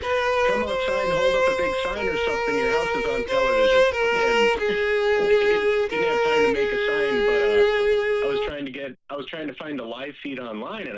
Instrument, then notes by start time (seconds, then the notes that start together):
violin
0.02 B4
0.66 C5
1.95 A#4
3.28 C5
3.92 A#4
4.59 G#4
5.89 A#4
6.54 G#4